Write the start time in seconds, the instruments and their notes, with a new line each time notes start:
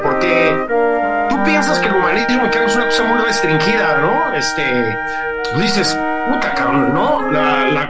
0.00 bassoon C4, horn D#4, trumpet G4, flute D#5
0.67 bassoon A#3, horn D4, trumpet A#4, flute F5
1.02 bassoon G#3
1.34 bassoon G3, horn D#4, flute G5
1.66 bassoon F3
1.99 bassoon D#3
5.35 flute F#5
5.82 bassoon D#4
6.51 bassoon C#4
7.16 bassoon C4, trumpet G#4, flute G#5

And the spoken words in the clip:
porque tú piensas que el humanismo mexicano es una cosa muy restringida, ¿no? Este, dices, puta, cabrón, ¿no? La, la